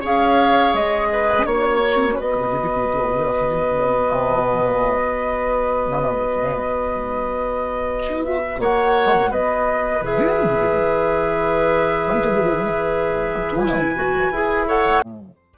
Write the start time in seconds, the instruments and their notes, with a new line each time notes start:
0.00 bassoon C#4, clarinet G#4, oboe C#5, flute F5
0.73 bassoon G#3, flute D#5
1.12 oboe B4
1.45 bassoon A#3, clarinet F#4, flute C#5, oboe C#5
2.14 bassoon B3, oboe B4, flute D#5
8.24 flute E5
8.59 bassoon A#3, oboe C#5, flute F#5
9.29 bassoon B3, oboe B4, flute D#5
10.00 bassoon E3, clarinet G#4, flute E5
13.57 clarinet E4, flute G#5
13.95 clarinet F#4
14.31 bassoon E4, clarinet G#4
14.67 clarinet A4, oboe C#5, flute F#5